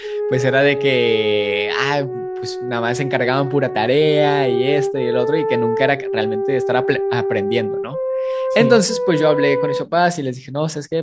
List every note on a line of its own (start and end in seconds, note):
0.00 1.97 G#4
1.97 3.93 F#4
3.98 4.94 G4
4.94 5.92 A4
5.93 7.90 G4
7.90 8.87 C5
8.87 9.85 B4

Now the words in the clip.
pues era de que, ah, pues nada más se encargaban pura tarea y esto y el otro y que nunca era realmente estar aprendiendo, ¿no? Entonces, pues yo hablé con mis papás y les dije, no, ¿sabes qué?